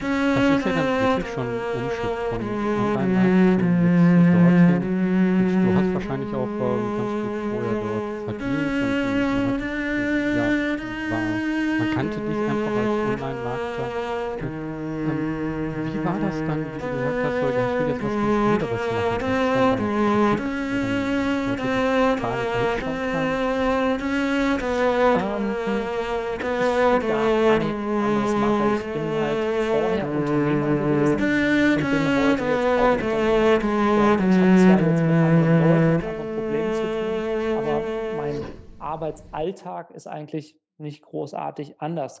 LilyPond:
\new Staff \with { instrumentName = "cello" } { \time 4/4 \tempo 4 = 50 cis'8 c'8 ais4 gis8 fis8 f4 | fis4 gis2 cis'4 | d'4 dis'4 gis4 ais4 | dis2 b4 gis8 ais8 |
c'8 gis8 cis'4 c'8 ais8 c'4 | cis'8 b8 ais4 b8 a8 gis4 | a4 d4 d'8 cis'8 b8 a8 | gis8 fis8 e4 a2 | }